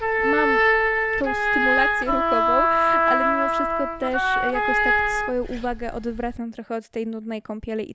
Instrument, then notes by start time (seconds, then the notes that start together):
oboe
0.00 A4
1.24 G#4
2.05 E4
4.12 F#4
4.52 G#4